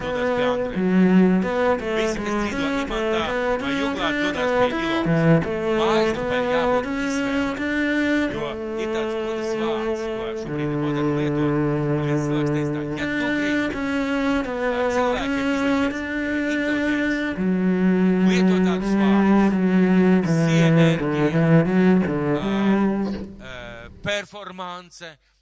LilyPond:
\new Staff \with { instrumentName = "cello" } { \time 4/4 \tempo 4 = 83 b4 fis4 b8 a8 gis8 cis'8 | a8 b8 cis'8 d'8 b8 e'8 e8 a8~ | a8 b4 cis'4 d'4 a8~ | a2~ a8 d4.~ |
d2 d'4 cis'4 | b4 cis'4 d'2 | fis2 g4 fis4 | e4 d8 e8 fis8 d8 g4 | }